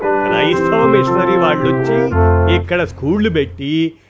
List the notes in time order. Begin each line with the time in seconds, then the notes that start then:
0.00 G3 D4 G4 B4
0.27 F3
0.51 E3 C4 C5
0.82 C3
1.05 F3 F4 A4
1.59 C3 E4 G4
1.84 A#3
2.10 F2 A3 C4 F4